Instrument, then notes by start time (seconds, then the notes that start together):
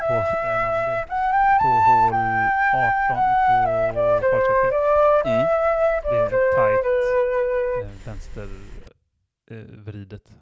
flute
0.00 E5
1.09 F#5
1.32 G5
1.58 A5
2.11 G5
3.14 F#5
3.65 E5
3.94 D5
4.21 C5
4.71 D5
5.23 E5
6.03 D5
6.31 C5
6.82 B4